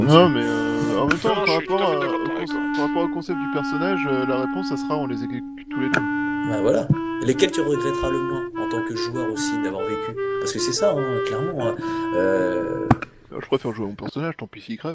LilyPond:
\new Staff \with { instrumentName = "clarinet" } { \time 4/4 \tempo 4 = 148 d'2. g'4 | fis'4 e'4 d'2 | cis'1~ | cis'2 d'2~ |
d'4 e'4 d'8 e'8 f'4~ | f'4 e'4 f'8 e'8 d'4 | a'4 g'4 f'8 a'8 g'4~ | g'8 f'8 e'2. | }